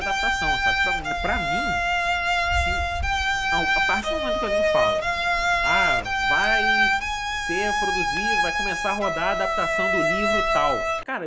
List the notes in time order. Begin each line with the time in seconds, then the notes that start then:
0.00 G5
1.04 F5
3.02 G5
4.03 D#5
5.01 F5
6.05 G5
7.00 G#5
9.00 E5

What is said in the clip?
adaptação, sabe? Pra, pra mim, se a partir do momento que alguém fala ah, vai ser produzido, vai começar a rodar a adaptação do livro tal. Cara,